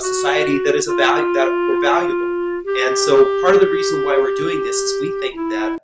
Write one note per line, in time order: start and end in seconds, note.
0.00 0.84 F#4
0.84 2.63 F4
2.64 5.32 G4
5.33 5.78 E4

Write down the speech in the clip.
society that is a value that we're valuable. And so, part of the reason why we're doing this is we think that